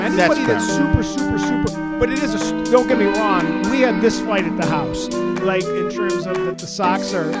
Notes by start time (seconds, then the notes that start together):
0.00 D#4
1.13 D4
1.70 D#4
5.10 F4
5.37 F#4
5.62 G#4
5.94 F4
6.24 F#4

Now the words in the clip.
Anybody fair. that's, super, super, super. But it is a. Don't get me wrong. We had this fight at the house, like in terms of that the socks are.